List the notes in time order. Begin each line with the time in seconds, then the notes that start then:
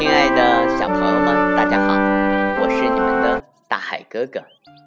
0.00 C3 E4 G4 C5
0.86 F#3 D4 A4 D5
1.69 G3 G4 B4
2.54 A3 C4 C5
2.96 F#4